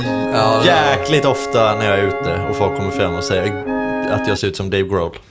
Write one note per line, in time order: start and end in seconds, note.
0.00 0.75 C4
0.00 0.75 D#4
0.00 4.35 G#4
0.00 0.72 G#5
0.75 3.64 C#4
0.75 2.20 C#4
0.75 3.27 F5
2.20 2.92 C#3
2.92 3.64 C#4
3.27 3.63 F#5
3.64 4.37 C4
3.64 4.37 D#4
3.64 4.37 G#5